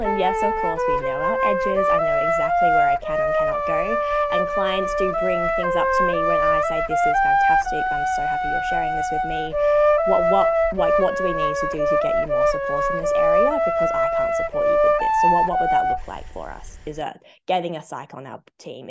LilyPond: \new Staff \with { instrumentName = "flute" } { \time 4/4 \tempo 4 = 120 a'4. b'8 c''4. d''8 | e''4 f''4 dis''4 d''4~ | d''2~ d''16 e''4 c''8.~ | c''16 d''4 e''8 f''8 g''4 fis''8.~ |
fis''2. d''4 | e''4. d''8 cis''4. d''8 | e''8 d''8 cis''4 d''4 e''4~ | e''4 d''4 a''4 fis''4 | }